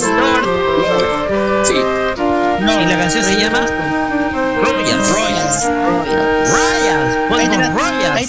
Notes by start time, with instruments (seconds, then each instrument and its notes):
0.00 bassoon A3, clarinet E4, oboe A4, flute C5
0.22 oboe B4
0.41 bassoon F3, clarinet G4, oboe C5
0.64 bassoon E3
0.86 bassoon F3, clarinet A4, flute D5
1.08 bassoon D3
1.28 bassoon G3, clarinet G4, oboe B4
1.70 bassoon C4, oboe C5, flute D#5
2.15 bassoon D4, clarinet F4, oboe A#4, flute F5
2.57 clarinet D#4, bassoon D#4, flute G5
3.46 bassoon D#3
3.89 bassoon D#4
4.09 bassoon D4
4.32 bassoon C4, oboe C5
4.54 bassoon A#3
4.72 bassoon G#3, flute D#5
4.96 bassoon G3
5.18 bassoon G#3, flute F5
5.60 bassoon A#3, clarinet D4, oboe A#4
6.04 bassoon D#3, clarinet D#4, flute G5
7.30 bassoon D#4
7.76 bassoon C4, oboe C5, flute G#5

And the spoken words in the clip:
Lord Lord. Sí. Y la canción se llama Royals. Royals. Royals. Royals. ahí, Polvo ahí Royals.